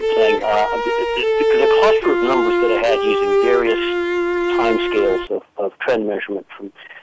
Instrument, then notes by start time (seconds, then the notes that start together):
violin
0.00 A4
0.42 A#4
1.21 A4
2.02 F4
2.85 G4
3.64 F4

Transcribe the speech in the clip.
thing. Uh, the, the, the, cluster of numbers that I had using various time scales of, of trend measurement from